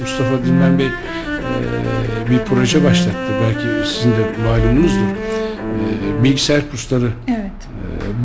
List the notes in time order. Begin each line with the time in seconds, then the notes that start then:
0.00 C4
0.42 F3
0.81 F4
1.06 E4
1.24 D4
1.42 C4
1.64 A#3
1.84 C4
2.05 A#3
2.28 A3
2.46 G3
2.70 F3
3.11 C4
3.52 D4
3.93 A3
4.34 A#3
4.55 A3
4.78 G3
5.14 A3
5.60 A2
5.99 D3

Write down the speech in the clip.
Mustafa Dilmen Bey e, bir proje başlattı. Belki sizin de malumunuzdur. E, bilgisayar kursları Evet. ee,